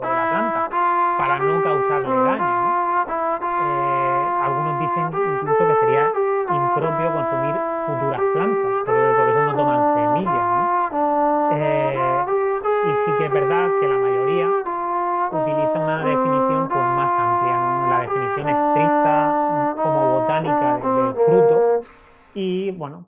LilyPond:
\new Staff \with { instrumentName = "trombone" } { \time 4/4 \tempo 4 = 88 e'4 f'4 g'4 c'8 f'8~ | f'8 e'8 f'2~ f'8 g'8 | a'4 g'8 f'8 e'2 | g'4 a'4 d'4 f'4 |
d'4 dis'8 f'8 g'8 gis'4 g'8~ | g'4. f'4 dis'4 c'8~ | c'8 f'2 g'8 d'4~ | d'4 dis'4 d'8 c'8 ais4 | }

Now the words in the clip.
O de la planta, para no causarle daño, ¿no? Eh, algunos dicen incluso que sería impropio consumir futuras plantas, por, eso no toman semillas, ¿no? Eh, y sí que es verdad que la mayoría utiliza una definición pues más amplia, ¿no? La definición estricta como botánica del fruto y bueno,